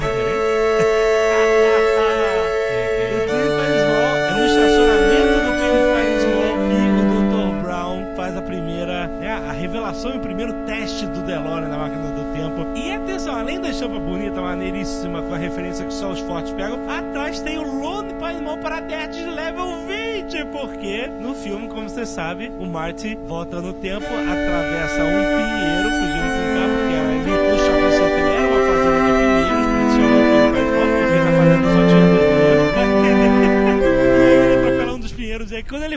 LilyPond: <<
  \new Staff \with { instrumentName = "violin" } { \time 4/4 \tempo 4 = 55 e''2. fis''4~ | fis''2 e''2~ | e''1~ | e''1~ |
e''1~ | e''2 fis''2~ | fis''4 d''4 e''4. d''8 | c''4 d''2 c''4 | }
  \new Staff \with { instrumentName = "violin" } { \time 4/4 cis''2. d''4 | a'4 b'2 a'4~ | a'1~ | a'1~ |
a'1~ | a'1~ | a'4 g'2 e'4~ | e'4 a'4 g'2 | }
  \new Staff \with { instrumentName = "viola" } { \time 4/4 a'1 | d'2. cis'4~ | cis'1~ | cis'1~ |
cis'1~ | cis'2 d'2 | c'4 d'4 c'4 b4 | c'2 b4 e'4 | }
  \new Staff \with { instrumentName = "cello" } { \time 4/4 a2. d4 | d'8 cis'8 b8 a8 g4 a4~ | a1~ | a1~ |
a1~ | a2 d'2 | a4 b4 c'4 gis4 | a8 e8 f8 d8 g4 c4 | }
>>